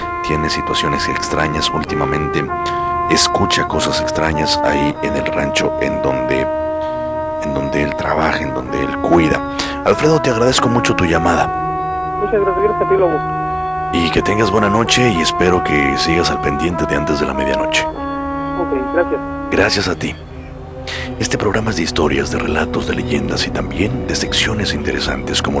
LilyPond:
\new Staff \with { instrumentName = "trombone" } { \time 4/4 \tempo 4 = 97 f'2. g'4 | f'2 dis'4 d'4 | dis'1~ | dis'2 cis'2 |
e'4 cis'4 fis'2 | f'4 fis'2 f'4 | fis'8 f'8 fis'2 e'4 | dis'4 cis'2. | }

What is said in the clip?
tiene situaciones extrañas últimamente. Escucha cosas extrañas ahí en el rancho en donde, en donde él trabaja, en donde él cuida. Alfredo, te agradezco mucho tu llamada Muchas gracias, gracias a ti, Lobo. y que tengas buena noche y espero que sigas al pendiente de antes de la medianoche. Ok, gracias. Gracias a ti. Este programa es de historias, de relatos, de leyendas y también de secciones interesantes, como